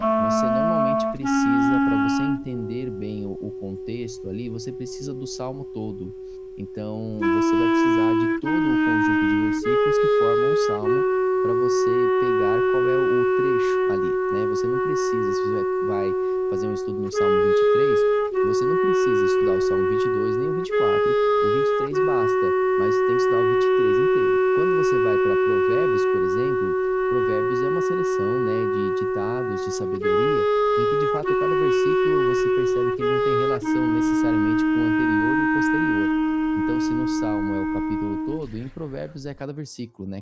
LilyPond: \new Staff \with { instrumentName = "clarinet" } { \time 4/4 \tempo 4 = 50 a4 cis'4 fis'2~ | fis'2 e'4 dis'4 | gis'4 fis'2.~ | fis'2~ fis'16 gis'4 fis'8.~ |
fis'4~ fis'16 gis'4 fis'4.~ fis'16~ | fis'1~ | fis'4 gis'4 fis'4. gis'8 | dis'1 | }